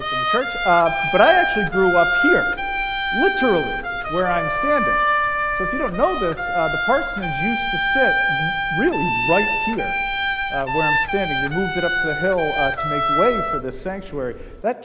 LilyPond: \new Staff \with { instrumentName = "oboe" } { \time 4/4 \tempo 4 = 141 dis''4 f''4 g''2 | f''2 g''2~ | g''4 f''8 dis''8 d''2~ | d''2 dis''4 f''4~ |
f''4 g''2.~ | g''4 a''2 g''4~ | g''4 a''4 g''4 fis''4~ | fis''4 g''4 e''2 | }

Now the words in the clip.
up in the church. Uh, but I actually grew up here, literally, where I'm standing. So if you don't know this, uh, the parsonage used to sit really right here uh, where I'm standing. They moved it up the hill uh, to make way for this sanctuary. That